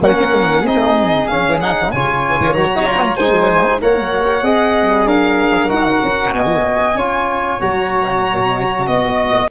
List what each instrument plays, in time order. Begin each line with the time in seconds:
0.00 tuba A#3, trombone C#4, flute A#4, violin F#5
0.60 tuba C4, trombone D#4, flute G#4
0.66 violin D#5
1.27 trombone C#4, tuba C#4, violin F5
1.60 trombone D#4, violin F#5
1.91 tuba C#3, trombone F4, flute C#5, violin G#5
2.53 tuba F#3, trombone F#4, violin A#5
2.86 trombone F4
3.15 tuba G#3, trombone D#4, flute C5, violin G#5
3.81 tuba A#3, trombone A#4, flute C#5, violin F#5
4.42 tuba C4, trombone G#4, flute D#5
5.05 tuba D4, flute A#4, violin F5
5.68 tuba D#4, trombone F#4, violin F#5
6.02 tuba C#4
6.33 tuba B3, flute D#5, violin G#5
6.95 tuba C#4, trombone F4, flute C#5
7.60 tuba F#3, trombone F#4, violin A#5
8.86 tuba B3, violin D#5, flute D#5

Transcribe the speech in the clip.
parecía como le hubiese dado un, un buenazo, Sí, pues, pero estaba tranquilo él, ¿no? Así como que, bueno, no, no, no pasó nada, porque es cara dura, pues. Y, y bueno, pues no, esos también los, los